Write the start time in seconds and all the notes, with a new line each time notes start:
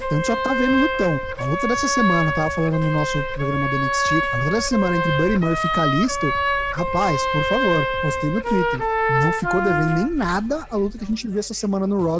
0.00 C5
1.37 C#5
2.71 C5
3.38 C#5
4.71 C5
5.41 D#5
6.07 C#5
6.76 C5
8.43 A#4
8.79 A4
9.42 F4